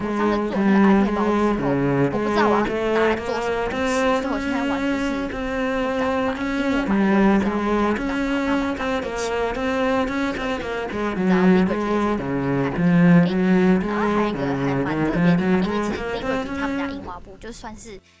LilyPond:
\new Staff \with { instrumentName = "cello" } { \time 4/4 \tempo 4 = 113 gis4 g4 gis4 cis4 | gis4 a4 ais4 c'4 | cis'2 c'2 | cis'4 g4 gis4 cis'4~ |
cis'8 c'8 ais4 c'4 cis'8 c'8 | ais8 gis8 fis4 gis4 cis4 | f4 fis4 gis4 cis4 | dis8 f8 fis8 gis8 ais8 c'8 cis'4 | }